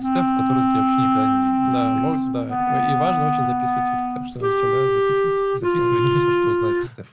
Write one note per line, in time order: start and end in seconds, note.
0.00 2.47 C4
2.47 4.34 B3
4.39 5.61 G4
5.61 6.86 F4